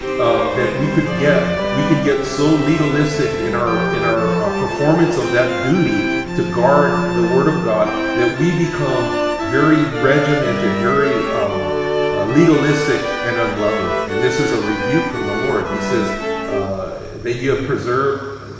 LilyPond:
<<
  \new Staff \with { instrumentName = "violin" } { \time 4/4 \tempo 4 = 115 c''2 d''2 | e''2. g''4 | a''2 g''8 f''8 g''4 | a''2. g''4 |
a''2. f''4 | e''2 d''4. e''8 | fis''4 g''4 e''4 fis''4 | g''4 fis''4 e''2 | }
  \new Staff \with { instrumentName = "violin" } { \time 4/4 g'4 c''2 b'4 | c''1~ | c''1~ | c''1~ |
c''4 d''4 e''4 d''4~ | d''4 cis''4 a'2 | d''2 cis''8 b'8 a'4 | b'4 fis'4 b'4 a'8 g'8 | }
  \new Staff \with { instrumentName = "viola" } { \time 4/4 dis'2 gis'4 g'4~ | g'2 a'4 g'4 | a'8 g'8 f'2 e'4 | f'2. e'4 |
f'2 e'4 a'4 | ais'4 a'8 g'8 fis'4. g'8 | a'4 b'4 a'8 g'8 fis'8 e'8 | d'2. cis'4 | }
  \new Staff \with { instrumentName = "cello" } { \time 4/4 c'8 ais8 gis8 g8 f4 g4 | c4 c'8 b8 a8 g8 f8 e8 | f8 g8 a8 ais8 c'4 c4 | f2. c'4 |
f'8 e'8 d'4 cis'4 d'4 | g4 a4 d2 | d'8 cis'8 b4 a4 d'8 cis'8 | b4 a4 g4 a4 | }
>>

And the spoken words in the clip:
uh, that we could get. We can get so legalistic in our in our uh, performance of that duty to guard the Word of God that we become very regimented, very um, uh, legalistic and unloving. And this is a rebuke from the Lord. He says uh, that you have preserved,